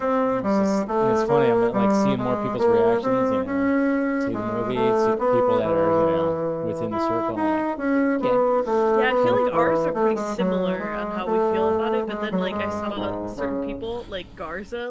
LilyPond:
\new Staff \with { instrumentName = "bassoon" } { \time 4/4 \tempo 4 = 139 c'4 g4 a4 ais4 | g4 gis4 ais4 c'4 | cis'2 gis4 a4 | b4 e2. |
e'4 dis'4 cis'4 b4 | a4 b4 e4 a8 gis8 | fis4 gis4 a2 | gis8 fis8 gis4 gis,4 cis4 | }